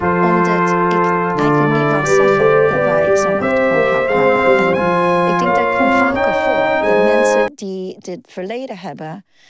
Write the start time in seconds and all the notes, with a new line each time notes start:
0.00 F3 F4 A4 C5
1.35 D3 D5
1.70 E4
2.03 G3 G4 B4
2.37 A3 C5
2.73 B3 D5
3.05 G3
3.40 C4 C5 E5
3.73 A#3
4.07 G#3 C4 F5
4.45 G3
4.73 F4 G#5
4.79 F3
5.41 C#5 F5
5.47 A#3
5.78 C4
6.13 C#4 D#4 G5
6.81 G#3 C5 G#5